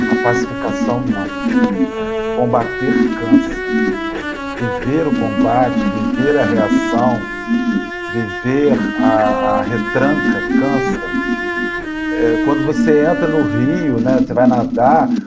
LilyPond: \new Staff \with { instrumentName = "cello" } { \time 4/4 \tempo 4 = 137 fis'4 cis'4. d'8 cis'8 b8 | a2 fis'4 e'4 | fis'4 e'8 d'8 cis'8 b8 cis'4~ | cis'2 d'4 e'4 |
f'1 | dis'4 c'4 f'2 | g'4 f'2 dis'4~ | dis'4 d'2. | }